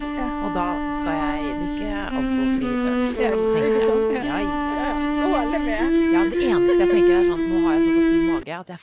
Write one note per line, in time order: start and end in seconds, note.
0.00 2.09 D4
2.09 2.62 C4
2.62 3.14 B3
3.15 4.21 A3
4.22 5.78 D4
5.78 6.31 E4
6.32 7.35 F4
7.35 8.40 E4